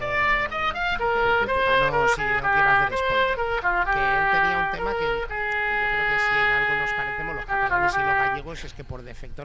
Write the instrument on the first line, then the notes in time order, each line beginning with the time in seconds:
oboe
0.00 D5
0.50 D#5
0.74 F5
0.99 A#4
1.47 C5
1.91 A#4
2.18 G#4
2.42 G4
2.90 C5
3.37 A#4
3.62 F4
3.85 G4
4.78 A#4
5.29 G#4
7.48 G4
7.70 F4
7.91 G4